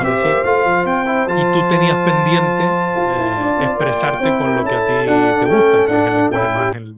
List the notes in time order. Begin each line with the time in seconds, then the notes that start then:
0.00 C4 G4 C5 E5
0.22 A#3
0.43 A3 F4 F5
0.64 F3
0.85 C4 G5
1.05 E4
1.26 F3 F4 A5
2.95 F4
3.17 E4
3.36 D4 D5
3.58 C4
3.76 A#3 G5
4.19 C4 E4 C5
4.43 A#4
4.62 C#4 A4 A5
5.06 D4 F#5
5.45 A3 C#4 G5
5.87 D4 F#5
6.31 C#4 E4 G5
6.56 G4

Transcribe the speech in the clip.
a decir, y tú tenías pendiente eh, expresarte con lo que a ti te gusta, que es el lenguaje más